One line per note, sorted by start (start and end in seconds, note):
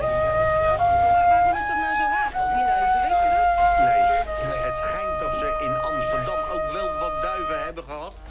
0.00 0.77 D#5
0.77 1.52 F5
1.52 2.29 G#5
2.33 3.09 F#5
3.09 4.24 F5
4.25 7.71 D#5